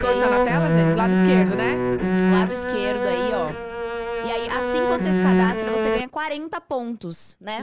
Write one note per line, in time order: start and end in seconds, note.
0.01 0.49 B3
0.49 0.97 E3
0.97 1.47 F#3
1.48 1.98 B2
2.01 2.47 F#3
2.47 3.47 B3
3.50 4.50 A#3
4.51 4.99 B3
4.99 5.49 F#3
5.50 6.00 A3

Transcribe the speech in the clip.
a Code tá na tela, gente? Lado esquerdo, né? Lado esquerdo aí, ó. E aí, assim que você se cadastra, você ganha 40 pontos, né?